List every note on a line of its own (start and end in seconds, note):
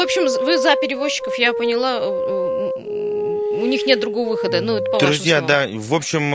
0.00 0.92 C5
0.92 1.15 C#5
1.18 1.40 C5
1.40 1.87 A#4
1.90 2.82 C5
2.82 4.21 G#4
4.21 4.68 A#4
4.70 5.17 C5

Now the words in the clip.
общем, вы за перевозчиков, я поняла, э, у них нет другого выхода. Ну, это по Друзья, да, в общем,